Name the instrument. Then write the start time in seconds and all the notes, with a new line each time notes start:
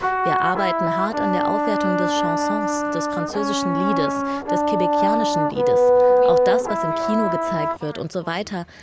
trombone
0.01 F#4
0.56 E4
1.11 D4
3.34 C#4
4.44 D4
5.53 B3
6.66 E4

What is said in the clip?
Wir arbeiten hart an der Aufwertung des Chansons, des französischen Liedes, des quebecianischen Liedes. Auch das, was im Kino gezeigt wird und so weiter,